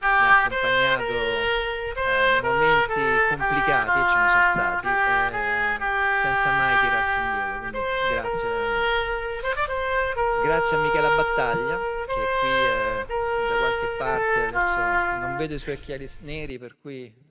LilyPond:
\new Staff \with { instrumentName = "oboe" } { \time 4/4 \tempo 4 = 124 g'4 c''4 ais'2 | c''4 ais'4 a'4 g'4 | f'2 g'4 gis'4 | g'1 |
c''4 ais'2~ ais'8 c''16 d''16 | c''4 ais'2.~ | ais'4 c''2 ais'4~ | ais'4 a'4 f'2 | }